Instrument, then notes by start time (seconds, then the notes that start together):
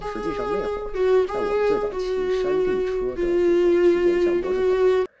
viola
0.01 G#4
0.94 F#4
1.28 G#4
1.91 F#4
3.16 F4
4.42 F#4